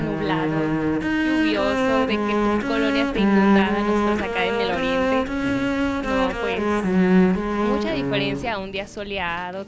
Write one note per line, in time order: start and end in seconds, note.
0.00 1.01 D#3
1.01 1.54 D#4
1.57 2.08 C4
2.08 2.61 G#3
2.61 3.14 C#4
3.17 3.66 G3
3.66 4.19 G#3
4.20 4.72 A#3
4.74 5.26 C4
5.27 6.04 C#4
6.04 6.30 C4
6.31 6.57 A#3
6.57 6.83 G#3
6.83 7.35 F#3
7.35 7.87 G#3
7.90 8.42 C#3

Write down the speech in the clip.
nublado, lluvioso, de que tu colonia esté inundada, nosotros acá en el oriente? No, pues mucha diferencia a un día soleado,